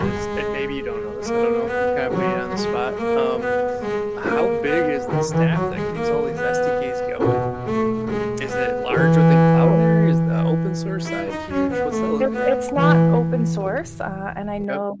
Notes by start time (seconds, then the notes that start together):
0.00 G#3
1.26 A#3
1.68 B3
2.14 F#3
2.56 G#3
2.98 A#3
3.41 B3
3.82 G#3
4.28 A#3
4.65 B3
5.12 D#3
5.32 E3
5.54 F#3
5.76 G#3
5.95 A#3
6.36 B3
7.24 B2
7.66 A3
8.10 G#3
8.49 B3
8.96 E3
11.05 E4
11.29 D#4
11.50 C#4
11.70 B3
11.91 A3
12.33 B3
12.76 E3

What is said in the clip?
is, and maybe you don't know this, I don't know. I'm kind of putting you on the spot. Um, how big is the staff that keeps all these SDKs going? Is it large within Cloudinary? Oh. Is the open source side huge? What's that look it's, like? It's not open source, uh, and I know